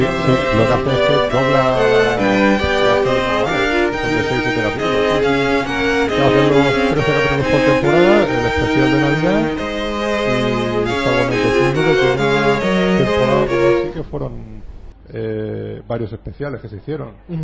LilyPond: <<
  \new Staff \with { instrumentName = "violin" } { \time 4/4 \tempo 4 = 138 e''2 d''4 e''4 | fis''4 g''2 dis''4 | f''4 g''2 dis''4 | f''4 fis''4 dis''4 f''4 |
g''4 gis''4 f''4 g''4~ | g''2 dis''2~ | dis''4 f''4 gis''4 fis''4 | f''4 dis''2 cis''4 | }
  \new Staff \with { instrumentName = "violin" } { \time 4/4 c''2 d''4 c''4~ | c''4 b'4 d''4 c''4 | ais'2. gis'4~ | gis'4 ais'4 gis'2 |
cis''4 c''4 ais'2~ | ais'2 c''2~ | c''4 cis''4 gis'4 ais'8 c''8 | cis''2 c''4 ais'4 | }
  \new Staff \with { instrumentName = "viola" } { \time 4/4 g'1 | a'4 d'4 g'4. gis'8 | g'8 f'8 dis'2. | cis'2 dis'4 cis'8 c'8 |
ais'4 dis'4 f'4 dis'4~ | dis'2. gis'4~ | gis'2 dis'8 f'8 fis'4 | gis'4 ais'4 gis'8 fis'8 f'4 | }
  \new Staff \with { instrumentName = "cello" } { \time 4/4 c4 c'4 b4 c'4 | a4 g4 b4 c'4 | d'4 dis'2 c'4 | cis'4 ais4 c'4 cis'4 |
ais4 c'4 d'4 dis'4~ | dis'4 dis4 gis2~ | gis4 cis'4 c'4 ais4 | gis4 fis4 gis4 ais4 | }
>>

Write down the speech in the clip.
sí, lo sí, que sí, hace sí, es sí. que dobla la- las series normales, que son Sí. de 6-7 capítulos. Sí, sí, sí, sí que es verdad. Sí, que hacen los 13 capítulos por temporada, el especial de Navidad y salvo en el 2009 que no hubo temporada como en sí que fueron eh, varios especiales que se hicieron.